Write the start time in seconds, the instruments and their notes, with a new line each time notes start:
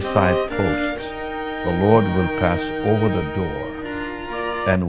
0.00 double bass C4, cello C4, viola G4, violin D#5
0.48 double bass A#3, cello D4, viola A#4, violin F5
0.98 cello D#4, double bass D#4, violin G5
1.92 double bass D#3
2.86 double bass D#4
3.81 double bass D4, cello F4, violin A#5
4.28 double bass A#3, viola D5